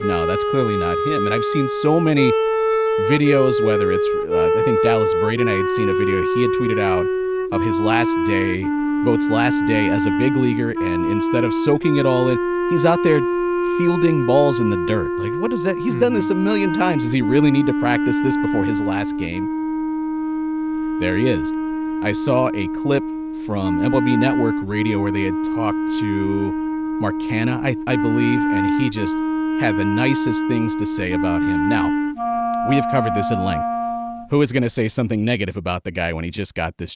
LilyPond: \new Staff \with { instrumentName = "clarinet" } { \time 4/4 \tempo 4 = 56 gis'2 a'4 gis'4 | a'4 fis'2 e'4 | d'2 e'4 f'4~ | f'2. dis'4 |
d'2 dis'2~ | dis'2 d'4 dis'4~ | dis'2 d'4 dis'4~ | dis'4 d'4 ais2 | }